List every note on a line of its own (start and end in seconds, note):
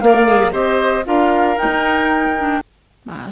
0.00 0.52 A#3
0.00 0.27 A#4
0.00 0.52 D5
0.00 0.52 F5
0.27 0.51 G#4
0.51 1.04 C4
0.51 1.04 G4
0.51 1.04 C5
0.51 1.04 D#5
1.04 1.57 D4
1.04 1.56 F4
1.04 2.61 A#4
1.04 1.57 F5
1.57 2.61 D#4
1.57 2.36 D#4
1.57 2.61 G5
2.37 2.61 D4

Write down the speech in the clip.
dormire. Ma